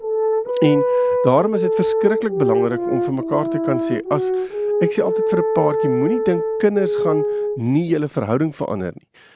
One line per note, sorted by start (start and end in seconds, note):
0.00 0.45 A4
0.45 1.34 B4
1.36 2.26 A4
2.28 2.68 G4
2.68 3.13 F4
3.15 4.04 E4
4.04 4.49 F#4
4.50 4.95 G#4
4.95 6.71 A4
6.71 7.61 G#4